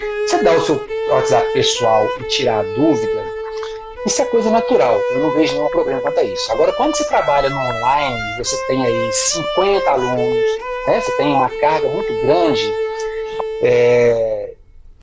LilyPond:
\new Staff \with { instrumentName = "violin" } { \time 4/4 \tempo 4 = 137 gis'2 a'2 | b'4 a'2.~ | a'4 b'2.~ | b'2~ b'8. c''8 d''8.~ |
d''16 e''2 f''4 c''8.~ | c''4~ c''16 d''4 c''8 b'8 a'8.~ | a'16 b'2 a'4.~ a'16~ | a'1 | }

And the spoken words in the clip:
você dá o seu WhatsApp pessoal e tirar a dúvida, isso é coisa natural. Eu não vejo nenhum problema quanto a isso. Agora, quando você trabalha no online, você tem aí 50 alunos, né? você tem uma carga muito grande, é,